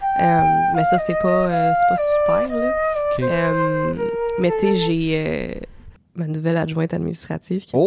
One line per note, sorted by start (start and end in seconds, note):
0.00 0.74 G5
0.74 0.98 F5
0.98 1.47 D#5
1.49 1.97 F5
1.97 2.47 D5
2.48 2.94 D#5
2.94 3.19 D5
3.20 3.95 C5
3.96 4.46 A#4
4.47 4.96 A4